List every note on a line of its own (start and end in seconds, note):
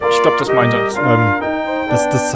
0.00 0.45 A#3
0.00 0.47 F4
0.00 1.64 A#4
0.00 0.46 D5
0.45 0.92 G3
0.45 0.94 G4
0.45 0.93 D#5
0.94 1.41 D4
0.94 1.39 F4
0.94 1.41 F5
1.39 1.86 D#4
1.39 1.88 D#4
1.39 2.34 G5
1.64 1.88 C5
1.88 2.34 B3
1.88 2.34 D4
1.88 2.34 D5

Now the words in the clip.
Ich glaube, das meint er. Und, ähm, das, das